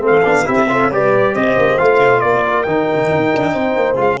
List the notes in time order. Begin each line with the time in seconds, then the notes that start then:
0.00 A3 C4 A4
0.06 F5
0.24 B3 D4
0.44 C4 E4 G4 E5
0.68 F4 A4
0.91 G3 G4 B4 D5
1.33 C4 C5 D#5
1.57 A#3
1.77 A3 F4 F5
2.20 A#3 A#4 D5
2.63 D#3 D#4 G5
3.10 D#4
3.35 D4
3.52 C4 C5
3.76 A#3
3.96 G#3 F4 F5